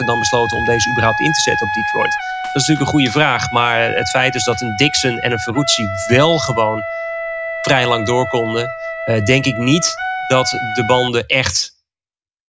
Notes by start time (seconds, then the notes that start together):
0.00 G#5
2.18 F#5
5.54 E5
9.97 F#5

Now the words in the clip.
er dan besloten om deze überhaupt in te zetten op Detroit? Dat is natuurlijk een goede vraag, maar het feit is dat een Dixon en een Ferrucci wel gewoon vrij lang door konden, eh, denk ik niet dat de banden echt